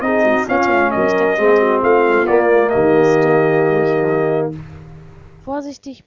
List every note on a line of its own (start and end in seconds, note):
0.00 0.45 C4
0.00 0.47 D#4
0.00 0.24 G#4
0.00 0.45 D#5
0.24 0.46 F#4
0.47 1.37 C#4
0.47 0.93 C#4
0.47 0.92 F4
0.47 0.91 F5
0.91 1.37 F#3
0.91 1.39 A#4
0.91 1.80 D#5
1.37 1.82 G#3
1.37 2.27 C4
1.37 1.60 G#4
1.60 1.81 F#4
1.81 2.27 A3
1.81 2.70 F4
1.81 2.26 F5
2.26 4.52 A#3
2.26 2.73 A#3
2.26 2.69 D5
2.69 4.54 D#3
2.69 4.51 G4
2.69 4.48 D#5